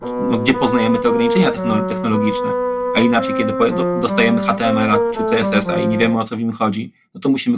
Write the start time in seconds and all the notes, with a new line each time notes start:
0.01 B2
0.51 B3
1.04 A#3
1.55 F#3
2.10 B3
3.15 C4
3.68 F3
4.07 G3
4.62 C4
4.90 A#3
5.13 A3
5.40 G3
5.63 F3